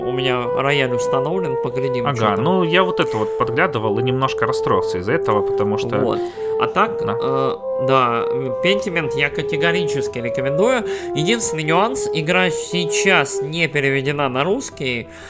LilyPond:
\new Staff \with { instrumentName = "horn" } { \time 4/4 \tempo 4 = 142 fis'4 b'8 ais'8 b'4 ais'4 | b'4 a'2.~ | a'4 g'4 a'2 | g'2 f'4 a'4 |
ais'2 c''4 ais'4 | c''4 ais'4 gis'2 | cis''4. g'8 f'4 ais'8 g'8 | gis'4 ais'4 gis'4. g'8 | }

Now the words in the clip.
У меня рояль установлен, поглядим. Ага, ну я вот это вот подглядывал и немножко расстроился из-за этого, потому что... Вот. А так, да. Э, да, Pentiment я категорически рекомендую. Единственный нюанс, игра сейчас не переведена на русский,